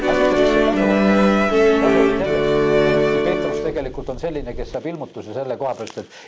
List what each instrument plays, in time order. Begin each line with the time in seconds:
0.00 cello B3, viola D4, violin F#4 D5
0.35 cello A3
0.74 cello G3, violin B4 E5
1.50 cello A3, viola C#4, violin A4
1.83 violin G4
2.22 cello D3, viola A3, violin F#4 D5